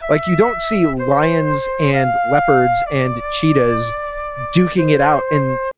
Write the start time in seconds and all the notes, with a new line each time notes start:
0.00 E5
0.98 C5
1.93 F5
2.86 D5
4.77 C5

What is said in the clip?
Like you don't see lions and leopards and cheetahs duking it out in